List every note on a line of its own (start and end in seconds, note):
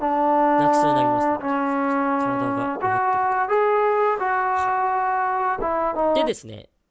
0.00 1.40 D4
1.40 2.79 C#4
2.81 3.48 F#4
3.48 4.18 G#4
4.19 5.58 F#4
5.61 5.94 E4
5.94 6.29 D#4